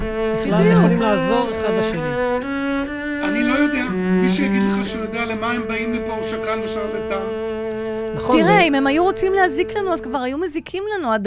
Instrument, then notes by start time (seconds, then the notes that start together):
cello
0.00 A3
0.49 F3
0.98 C4
1.46 A3
1.95 B3
2.41 C#4
2.87 D4
3.88 F#3
4.37 G3
4.87 A3